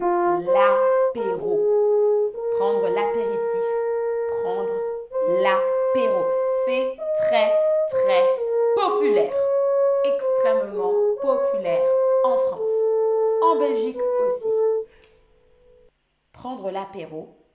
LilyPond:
\new Staff \with { instrumentName = "horn" } { \time 4/4 \tempo 4 = 129 f'4 c''4. ais'8 gis'4~ | gis'4 ais'2.~ | ais'2. c''4~ | c''2. dis''4~ |
dis''4 c''4 ais'4 gis'4 | cis''2 c''4 gis'4 | cis''4 c''2 a'4~ | a'2 b'4 a'4 | }